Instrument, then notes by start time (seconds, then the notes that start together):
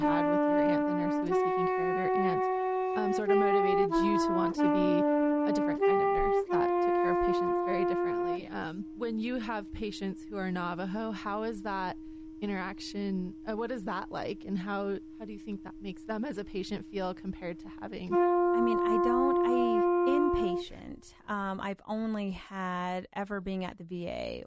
saxophone
0.00 D4
1.28 F#4
3.25 G4
3.87 E4
4.55 D4
5.78 G4
6.45 F4
8.37 D#4
18.06 F4